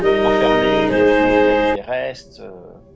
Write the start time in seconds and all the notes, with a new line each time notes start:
0.00 G3 D#4 A#4 D#5
0.89 G#3 G#4 C5